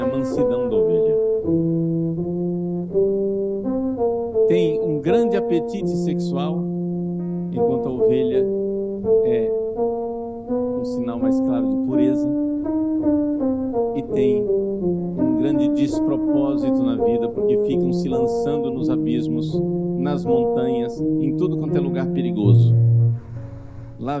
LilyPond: \new Staff \with { instrumentName = "tuba" } { \time 4/4 \tempo 4 = 83 c'8 b8 a4 e4 f4 | g4 c'8 ais8 a4 ais4 | f2~ f8 ais8 a8 g8~ | g8 a4 ais4 b4 c'8~ |
c'8 d'4 dis'8 d'8 c'8 ais8 gis8 | g8 f8 dis'8 d'8 dis'8 d'8 c'8 ais8 | gis8 f8 ais4 dis4 f4 | ais4 dis4 f4 ais,4 | }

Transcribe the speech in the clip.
a mansidão da ovelha. Tem um grande apetite sexual, enquanto a ovelha é um sinal mais claro de pureza e tem um grande despropósito na vida, porque ficam se lançando nos abismos, nas montanhas, em tudo quanto é lugar perigoso. Lá